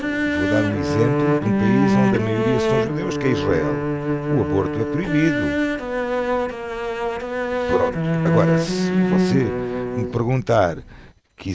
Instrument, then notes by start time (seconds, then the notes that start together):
cello
0.00 D4
0.73 D3
1.41 G3
2.17 A3
2.87 D3
5.06 D4
5.79 B3
6.50 A#3
7.20 B3
7.94 E3
8.66 F#3
9.38 B2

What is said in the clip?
vou dar um exemplo de um país onde a maioria são judeus, que é Israel. O aborto é proibido. Pronto. Agora, se você me perguntar que